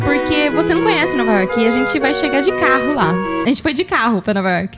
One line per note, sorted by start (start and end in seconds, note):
0.00 0.49 B3
0.00 0.50 D#4
0.00 0.48 F#4
0.00 0.74 B4
0.49 0.98 E3
0.49 0.99 E4
0.49 0.74 G#4
0.74 1.01 A#4
0.74 0.97 C#5
0.97 1.49 B3
0.97 1.47 F#4
0.97 1.97 B4
0.97 1.47 D#5
1.47 1.73 A#3
1.47 1.97 G#4
1.47 1.98 F5
1.73 1.98 G#3
1.97 2.45 A#3
1.97 3.21 F#4
1.97 2.45 C#5
1.97 2.47 F#5
2.45 2.95 B3
2.45 2.95 B4
2.45 2.97 D#5
2.99 3.45 F#3
2.99 3.45 A#4
2.99 3.45 C#5
3.24 3.45 E4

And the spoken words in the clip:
porque você não conhece Nova York e a gente vai chegar de carro lá. A gente foi de carro pra Nova York.